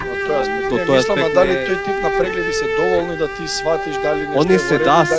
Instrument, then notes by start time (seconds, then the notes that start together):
cello
0.00 G4
0.71 A4
1.49 G4
2.24 A4
3.00 G4
4.47 F4